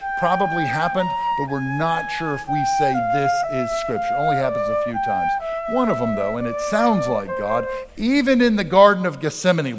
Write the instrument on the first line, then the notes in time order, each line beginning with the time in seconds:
flute
0.00 G5
0.97 A#5
1.47 G#5
2.47 G5
2.94 F5
3.42 E5
3.93 F5
4.42 D5
4.93 G5
5.39 E5
6.38 D5
7.26 C5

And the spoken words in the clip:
Probably happened, but we're not sure if we say this is Scripture. Only happens a few times. One of them, though, and it sounds like God, even in the Garden of Gethsemane